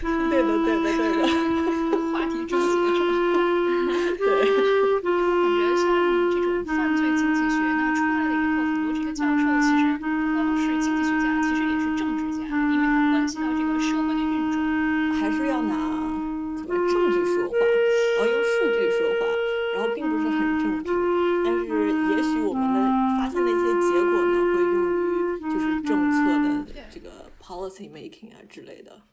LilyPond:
\new Staff \with { instrumentName = "clarinet" } { \time 4/4 \tempo 4 = 72 e'2. f'4~ | f'4 g'4 f'2 | dis'2. d'4 | dis'2. d'4 |
dis'1 | f'4 ais'2. | dis'4 f'4 dis'4 c'4 | f'2~ f'8 dis'8 d'4 | }